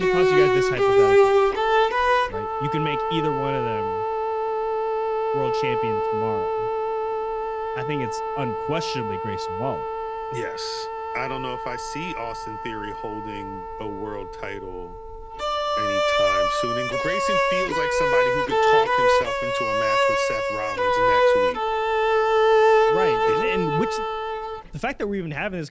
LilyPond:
\new Staff \with { instrumentName = "violin" } { \time 4/4 \tempo 4 = 78 fis'4 g'4 a'8 b'8 a'4~ | a'1~ | a'1~ | a'1~ |
a'1 | d''2 cis''4 b'4 | a'8 b'8 cis''2 b'4 | a'1 | }